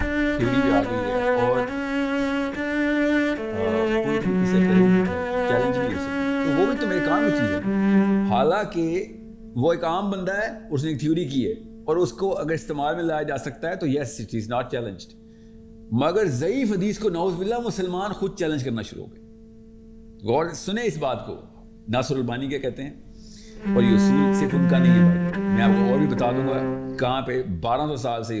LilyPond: \new Staff \with { instrumentName = "cello" } { \time 4/4 \tempo 4 = 71 d'8 cis'8 b4 cis'4 d'4 | a4 fis4 b4 cis'4 | d'4 g4 a2~ | a1~ |
a1~ | a1~ | a1 | g4 f4 g4 c4 | }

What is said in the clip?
تھیوری بھی آ گئی ہے اور پوری طریقے سے کریڈٹ ہے چیلنج نہیں ہو سکی۔ تو وہ بھی تو میرے کام کی چیز ہے نا۔ حالانکہ وہ ایک عام بندہ ہے، اس نے ایک تھیوری کی ہے اور اس کو اگر استعمال میں لایا جا سکتا ہے تو yes it is not challenged مگر ضعیف حدیث کو نوز باللہ مسلمان خود چیلنج کرنا شروع ہو گئے۔ غور، سنیں اس بات کو۔ ناصر البانی کیا کہتے ہیں؟ اور یہ اصول صرف ان کا نہیں ہے بھائی میں آپ کو اور بھی بتا دوں گا کہاں پہ بارہ سو سال سے یہ